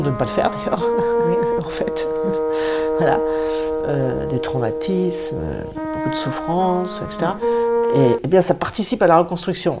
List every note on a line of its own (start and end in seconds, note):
0.00 0.78 G#3
0.78 1.61 A#3
1.63 5.74 D#3
5.74 6.56 D#4
6.58 7.39 G#3
7.39 8.19 A#3